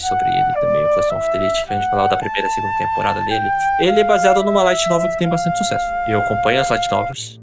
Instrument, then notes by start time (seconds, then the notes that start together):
flute
0.00 F#5
0.55 D5
1.10 E5
1.66 F#5
2.21 A5
3.29 G5
3.86 F5
4.38 E5
5.23 F5